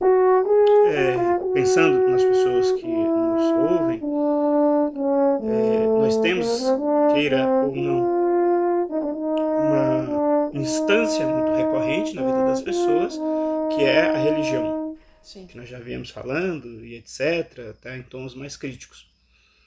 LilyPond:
\new Staff \with { instrumentName = "horn" } { \time 4/4 \tempo 4 = 128 fis'4 gis'4 fis'8 f'8 fis'4~ | fis'2 e'2~ | e'8 d'2 cis'4 a8~ | a4. ais8 c'8 d'4 c'8~ |
c'8 f'2~ f'8 dis'16 d'16 dis'8~ | dis'4. d'4 dis'4.~ | dis'2 c'4 f'4 | dis'1 | }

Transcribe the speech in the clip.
É, pensando nas pessoas que nos ouvem, é, nós temos, queira ou não, uma instância muito recorrente na vida das pessoas, que é a religião. Sim. que nós já viemos falando e etc., até em tons mais críticos.